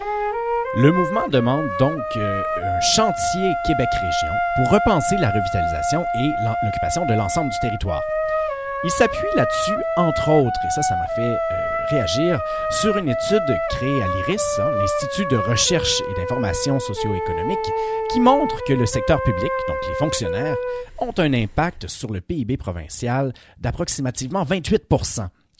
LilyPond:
\new Staff \with { instrumentName = "flute" } { \time 4/4 \tempo 4 = 92 gis'8 ais'8 c''4 cis''4 dis''4 | f''1~ | f''1 | dis''4 cis''4 dis''4 e''4 |
fis''4 e''2 dis''4 | e''4 cis''4 d''4 cis''4 | b'2 a'2~ | a'8 b'8 c''2 b'4 | }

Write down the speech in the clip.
Le mouvement demande donc euh, un chantier Québec-Région pour repenser la revitalisation et l'occupation de l'ensemble du territoire. Il s'appuie là-dessus, entre autres, et ça, ça m'a fait euh, réagir, sur une étude créée à l'IRIS, hein, l'Institut de recherche et d'information socio-économique, qui montre que le secteur public, donc les fonctionnaires, ont un impact sur le PIB provincial d'approximativement 28%